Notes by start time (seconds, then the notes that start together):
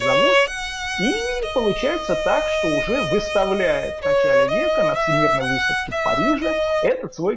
0.00 C#5
0.47 F#5
1.42 D#5
4.02 C#5
4.48 D#5
4.95 E5
5.40 F#5
5.91 E5
6.41 D#5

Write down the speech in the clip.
завод. И получается так, что уже выставляет в начале века на Всемирной выставке в Париже этот свой